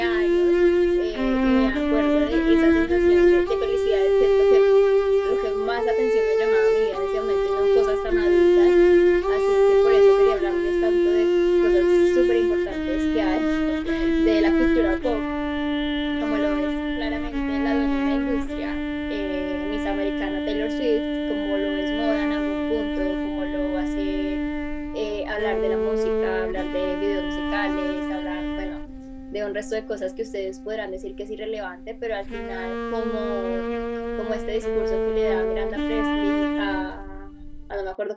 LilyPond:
\new Staff \with { instrumentName = "viola" } { \time 4/4 \tempo 4 = 52 f'4 c'8 d'8 e'8 f'8 g'4~ | g'4 a'4 g'4 f'4 | g'4 f'2 dis'4 | e'4 d'2 cis'4 |
d'1~ | d'2 a4 d'4~ | d'4 c'2. | ais2 a4 d'4 | }